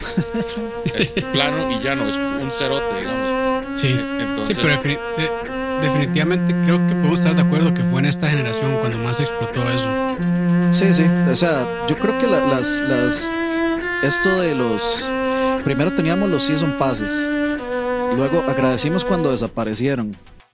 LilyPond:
\new Staff \with { instrumentName = "cello" } { \time 4/4 \tempo 4 = 99 ais2 c'4 cis'4 | ais4 c'4 cis'4. c'8 | ais4 c'4 f2~ | f4.~ f16 a4 ais4 c'16~ |
c'8. f2 ais4 c'16~ | c'8. d'4 e'4 f'4 ais16~ | ais8. c'4 cis'2~ cis'16 | d'4 b4 c'4 b4 | }